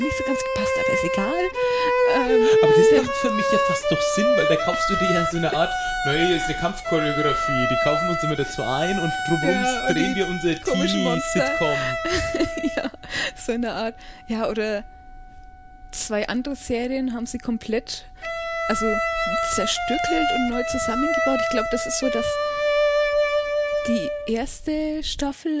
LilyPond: \new Staff \with { instrumentName = "violin" } { \time 4/4 \tempo 4 = 79 c''2 b'4 a'4 | cis''4 d''4 e''4 fis''4~ | fis''4 e''2 fis''4~ | fis''2 e''2~ |
e''4 fis''2.~ | fis''1 | e''2 f''4 e''4~ | e''4 d''2. | }